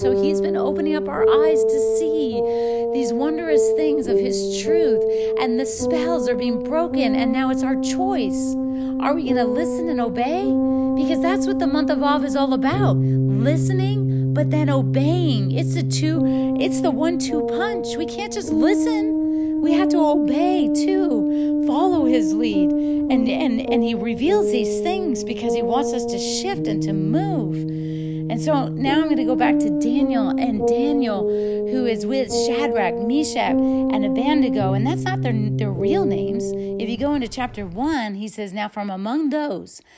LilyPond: \new Staff \with { instrumentName = "tuba" } { \time 4/4 \tempo 4 = 52 g4 a4 ais4 a8 g8 | a4 b4 c'2 | b4 c'2 c4~ | c2 c'4 ais4 |
dis'4 d'2 dis'8 d'8 | c'8 ais8 gis4 ais4 dis4~ | dis4 dis'8 d'8 c'8 ais8 gis4 | ais4 c'4 c4 g4 | }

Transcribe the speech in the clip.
So He's been opening up our eyes to see these wondrous things of His truth, and the spells are being broken, and now it's our choice. Are we going to listen and obey? Because that's what the month of Av is all about. Listening, but then obeying. It's a two, it's the one two punch. We can't just listen. We have to obey too, follow his lead. And, and, and he reveals these things because he wants us to shift and to move. And so now I'm going to go back to Daniel and Daniel, who is with Shadrach, Meshach, and Abednego. And that's not their, their real names. If you go into chapter one, he says, Now from among those